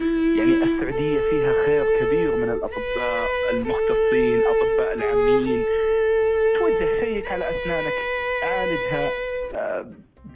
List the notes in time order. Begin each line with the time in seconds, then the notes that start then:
0.00 E4
0.90 A4
2.71 B4
3.64 A4
4.98 G#4
5.45 A4
7.24 B4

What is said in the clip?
يعني السعودية فيها خير كبير من الأطباء المختصين أطباء العاميين توجه شيك على أسنانك عالجها. آه